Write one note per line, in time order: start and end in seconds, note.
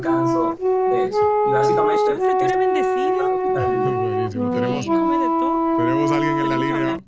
0.00 0.54 E4
0.56 1.08 F#4
1.08 2.14 G#4
2.14 4.29 F#4
4.31 4.82 B3
4.82 6.96 E4